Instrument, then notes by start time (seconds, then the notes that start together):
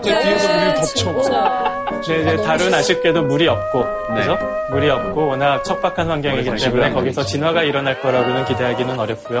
flute
0.00 D#5
0.86 C#5
2.59 B4
3.43 D#5
5.16 C#5